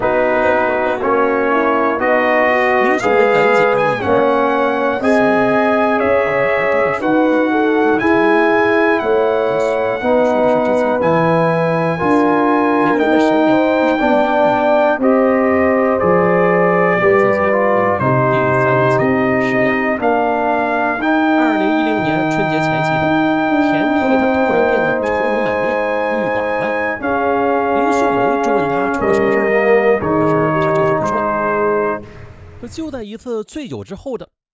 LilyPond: <<
  \new Staff \with { instrumentName = "trumpet" } { \time 4/4 \tempo 4 = 60 b'4 cis''4 dis''4 f''8. gis''16 | fis''4 gis''4 e''4 fis''4 | gis''4 fis''2 gis''4~ | gis''4 g''2 dis''4 |
d''2 c''4 dis''4 | f''4 g''2.~ | g''4 gis''2 f''4~ | f''4 dis''4 cis''4 c''4 | }
  \new Staff \with { instrumentName = "horn" } { \time 4/4 fis'4. e'8 dis'8 fis'8 b'4 | cis''4 dis''4 cis''4 b'8 a'8 | gis'4 cis''4 b'2 | ais'4. c''8 d''4 c''4~ |
c''4 b'4 g'2 | ais'1 | c''2. gis'4~ | gis'4 ais'4 gis'8 g'8 gis'4 | }
  \new Staff \with { instrumentName = "trombone" } { \time 4/4 dis'4 cis'4 fis'4 gis'4 | cis'4 gis'2 fis'4 | e'2 dis'4 e'4 | f'4 dis'4 d'4 g'4 |
gis'4 g'8 f'8 dis'2 | d'4 dis'2.~ | dis'2. cis'4~ | cis'4. ais8 dis'2 | }
  \new Staff \with { instrumentName = "tuba" } { \time 4/4 b4 ais4 b4 gis4 | ais4 c'4 cis'4 dis'4 | e'4 a4 b4 e4 | d'4 dis'4 b4 c'4 |
f4 g4 c4 c'4 | ais4 dis'4 dis4 dis'8 d'8 | c'8 ais8 gis2 cis'4~ | cis'4 g4 dis4 gis4 | }
>>